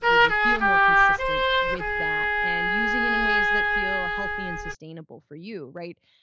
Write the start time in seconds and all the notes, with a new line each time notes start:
0.02 A#4
0.29 G#4
0.59 G4
1.18 C5
1.79 G#4